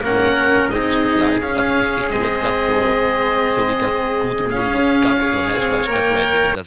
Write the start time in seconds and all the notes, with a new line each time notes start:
0.00 A#3 C#4 A#4 F#5
0.69 C4 D#4 G#4 D#5
1.40 C#4 F5
2.09 G#3 C4 D#5
4.49 C#4 F5
5.19 G#4 C#5
5.56 C4
5.84 A#3 A#4
5.90 G5